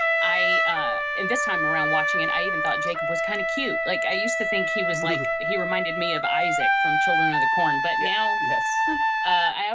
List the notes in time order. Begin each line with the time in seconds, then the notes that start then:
0.00 E5
0.75 D5
2.94 E5
6.23 F5
6.60 G5
7.32 A5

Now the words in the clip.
I uh and this time around watching it, I even thought Jacob was kind of cute. Like I used to think he was like he reminded me of Isaac from Children of the Corn, but Yeah. now yes, uh, I